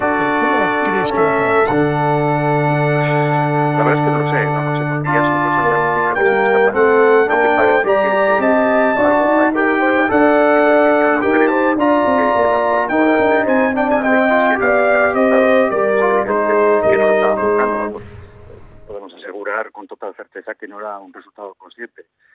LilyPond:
<<
  \new Staff \with { instrumentName = "trumpet" } { \time 4/4 \tempo 4 = 107 d''2 e''4 fis''4~ | fis''1~ | fis''4 a''2 g''4 | fis''4 g''4 ais''4 a''4~ |
a''4 g''4 fis''2 | g''8 a''8 ais''2 g''4 | gis''8 g''16 gis''16 g''4 f''4 dis''4 | d''4 c''4 dis''4 c''4 | }
  \new Staff \with { instrumentName = "horn" } { \time 4/4 a'1~ | a'1~ | a'4 d''2 ais'4 | a'4 ais'8 c''8 d''4 dis''4 |
d''4 ais'8 c''8 d''2 | ais'8 c''8 d''2 ais'4 | c''8 d''8 dis''4 d''4 c''4 | ais'4 gis'4 ais'4 gis'4 | }
  \new Staff \with { instrumentName = "trombone" } { \time 4/4 fis'2 cis'4 d'4~ | d'1~ | d'4 f'2 ais4 | c'4 d'4 g'2 |
fis'4 g'4 a'2 | g'4 f'2 dis'4~ | dis'8 d'8 c'8 f'8 g'2~ | g'8 f'8 dis'2. | }
  \new Staff \with { instrumentName = "tuba" } { \time 4/4 d'2 a4 d4~ | d1~ | d4 d'4 ais4 g4 | a4 ais8 a8 g4 c'4 |
d'8 dis'4. d'2 | dis'4 d'8 c'8 ais4 dis'8 d'8 | c'2 b4 c'4 | g4 gis4 g4 gis4 | }
>>